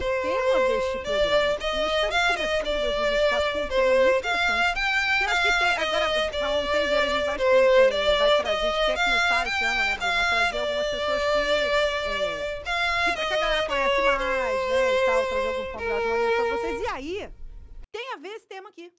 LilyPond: \new Staff \with { instrumentName = "violin" } { \time 4/4 \tempo 4 = 114 c''2 d''4 dis''4 | f''8 dis''8 d''2 c''4 | f''4 g''4 f''4 dis''4 | d''2 c''4 d''4 |
dis''4 f''4 g''4 f''4 | d''1 | f''4 dis''4 cis''4 c''4~ | c''2 ais'2 | }